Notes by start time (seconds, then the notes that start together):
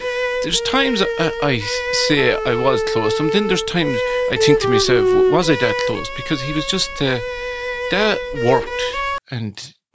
0.00 B4
0.52 A#4
1.60 B4
2.16 A4
3.79 B4
4.35 A4
4.61 G4
4.85 F#4
5.42 B4
5.94 C#5
7.03 B4
8.36 A#4
8.66 B4
8.93 C#5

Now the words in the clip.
there's times I, I, say I was close to him. Then there's times I think to myself, was I that close? Because he was just, uh, that worked and